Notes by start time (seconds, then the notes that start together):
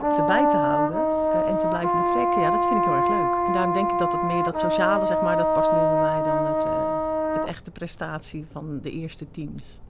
0.00 D4
0.91 D#4
1.82 F4
4.52 D#4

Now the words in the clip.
erbij te houden eh, en te blijven betrekken. Ja, dat vind ik heel erg leuk. En daarom denk ik dat dat meer, dat sociale, zeg maar, dat past meer bij mij dan het, eh, het echte prestatie van de eerste teams.